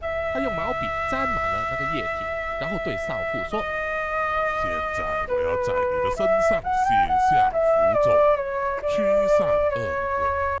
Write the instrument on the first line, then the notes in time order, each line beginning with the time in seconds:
flute
0.01 E5
3.50 D#5
5.27 B4
6.15 E5
6.63 F#5
6.84 G5
7.07 F#5
7.52 E5
7.93 D5
8.36 C#5
8.82 D5
9.70 C#5